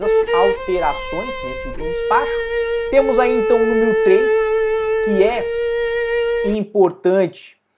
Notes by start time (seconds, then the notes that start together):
0.02 A4
0.27 A#4
0.56 C5
1.79 A#4
2.96 A4
5.34 A#4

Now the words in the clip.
alterações nesse último despacho. Temos aí então o número 3, que é importante